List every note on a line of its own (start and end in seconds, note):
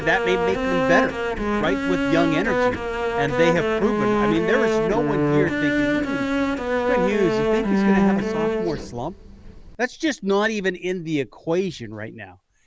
0.00 0.55 A#3
0.55 1.09 C4
1.10 1.37 A#3
1.38 1.64 G#3
1.64 2.45 C#4
2.45 2.72 B3
2.75 3.29 A#3
3.29 3.56 B3
3.57 3.82 A3
3.82 4.36 G#3
4.36 4.90 A3
4.93 5.48 D3
5.49 6.03 D4
6.03 6.57 C#4
6.57 7.11 B3
7.11 7.64 A3
7.64 8.18 G3
8.20 8.74 A3